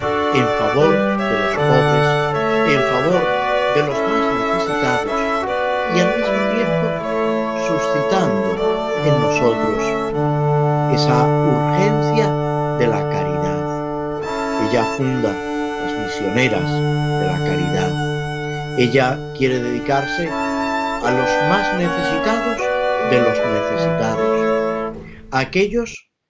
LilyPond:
<<
  \new Staff \with { instrumentName = "violin" } { \time 4/4 \tempo 4 = 77 d''4. e''8 fis''4 e''4 | d''4 e''4 fis''8 e''8 d''4~ | d''4 cis''2 d''4 | e''4 fis''2.~ |
fis''2~ fis''16 a''4 fis''8.~ | fis''1~ | fis''4. g''8 a''4 g''4 | fis''8 e''8 d''2 cis''4 | }
  \new Staff \with { instrumentName = "clarinet" } { \time 4/4 a'4 b'8 cis''8 d''4 cis''4 | b'4 a'2 b'4~ | b'4 a'2.~ | a'1~ |
a'1~ | a'1~ | a'2. b'4 | cis''4 b'2 a'4 | }
  \new Staff \with { instrumentName = "trombone" } { \time 4/4 fis'4 g'4 a'4. g'8 | fis'4 e'4 d'8 e'8 fis'4 | e'2. a8 d'8~ | d'8 cis'8 d'2.~ |
d'2~ d'16 e'4 d'8.~ | d'1~ | d'2 e'4 d'4 | cis'4 fis'4 e'2 | }
  \new Staff \with { instrumentName = "double bass" } { \time 4/4 d'4 g4 d4 a4 | b4 cis'4 d'8 cis'8 b8 a8 | g8 e8 a4. g8 fis8 d8 | a4 d2.~ |
d2~ d16 cis'4 d'8.~ | d'4~ d'16 d2~ d8.~ | d4 d'4 cis'4 b4 | ais4 b8 a8 gis8 e8 a4 | }
>>